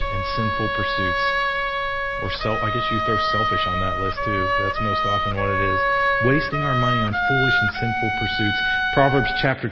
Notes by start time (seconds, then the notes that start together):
0.00 C#5
2.39 D#5
4.15 C#5
4.74 D#5
5.36 C#5
6.51 D#5
7.12 F5
7.73 F#5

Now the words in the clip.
and sinful pursuits. Or self, I guess you throw selfish on that list too. That's most often what it is. Wasting our money on foolish and sinful pursuits. Proverbs chapter